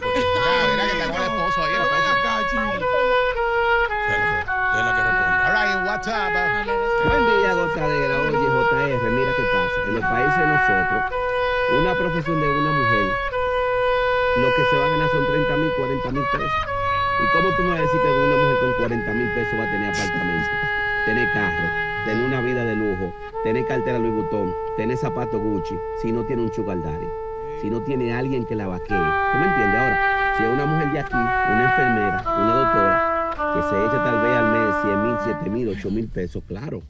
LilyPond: \new Staff \with { instrumentName = "oboe" } { \time 4/4 \tempo 4 = 54 b'4 cis''4. b'8 ais'8 gis'8 | fis'4. gis'8 ais'4 b'8 ais'8 | b'4 fis'4 b'4 cis''4 | b'2~ b'8 cis''16 dis''16 cis''4 |
b'4 gis'2.~ | gis'4 a'2.~ | a'2 g'2 | fis'4 e'4 d'2 | }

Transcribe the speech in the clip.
Pues? Mira, mira que está con el esposo ahí. el Pero ven esposo. acá, Ay, chino. señor. Déjala que responda. All right, what's up? No le hagas Buen día, gozadera. Oye, JR, mira qué pasa. En los países de nosotros, una profesión de una mujer, lo que se va a ganar son 30 mil, 40 mil pesos. ¿Y cómo tú me vas a decir que una mujer con 40 mil pesos va a tener apartamento, tener carro, tener una vida de lujo, tener cartera Louis Vuitton, tener zapatos Gucci, si no tiene un sugar daddy, si no tiene alguien que la vaquee? ¿Tú me entiendes? Ahora, si es una mujer de aquí, una enfermera, una doctora, que se echa tal vez al mes 100 mil, 7 mil, 8 mil pesos, claro,